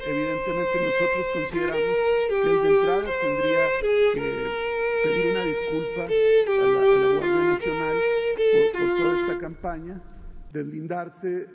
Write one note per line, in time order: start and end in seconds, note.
0.00 1.52 C5
1.53 1.72 F4
1.72 2.29 A#4
2.29 3.05 G4
3.06 3.81 C5
3.81 4.17 G#4
4.17 6.07 A#4
6.08 6.46 A4
6.46 7.21 G4
7.21 7.59 F4
7.60 8.36 A#4
8.37 8.74 A4
8.74 9.50 F4